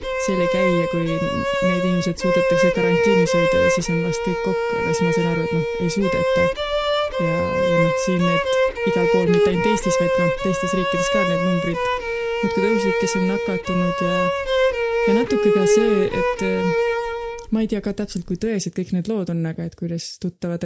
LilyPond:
\new Staff \with { instrumentName = "violin" } { \time 4/4 \tempo 4 = 110 c''2 cis''2 | c''4 ais'4 c''4 ais'4~ | ais'2. c''4 | d''4 c''2 cis''8 c''8 |
ais'4 gis'8 ais'8 c''4 cis''4~ | cis''4. b'8 ais'2~ | ais'4 cis''4. c''8 ais'4 | gis'4. b'8 ais'2 | }